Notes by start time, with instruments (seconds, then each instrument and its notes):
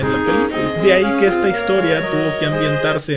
0.00 double bass G#3, viola C4, clarinet D#4 G#4
0.24 double bass A#3, viola C#4
0.49 double bass C4, viola D#4, clarinet G#4 D#5
0.77 double bass G#3, viola C4
1.00 viola C#4, double bass C#4, clarinet F5
1.24 double bass C4, viola F4
1.49 double bass A#3, viola A#4, clarinet C#5
1.76 double bass G#3
2.00 double bass F#3, clarinet D#5
2.50 double bass G#3, viola G#4, clarinet C5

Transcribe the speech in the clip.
en la película. De ahí que esta historia tuvo que ambientarse